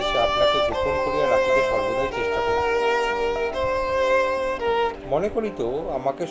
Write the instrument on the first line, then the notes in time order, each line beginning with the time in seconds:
violin
0.00 D5
0.73 C5
2.11 A#4
3.53 C5
4.59 A#4